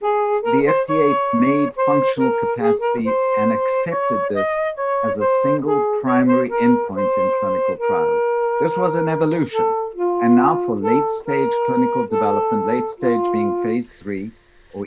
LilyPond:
\new Staff \with { instrumentName = "saxophone" } { \time 4/4 \tempo 4 = 139 gis'4 ais'8 c''8 cis''2 | c''4 ais'4 gis'8 ais'8 c''4~ | c''4 cis''4 dis''4 cis''4 | c''4 gis'4 cis''8 c''8 ais'4 |
c''2 ais'2~ | ais'2 a'4 f'4~ | f'4 a'4 ais'2 | a'2 f'2 | }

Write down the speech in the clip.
The FDA made functional capacity and accepted this as a single primary endpoint in clinical trials. This was an evolution. And now for late stage clinical development, late stage being phase three, or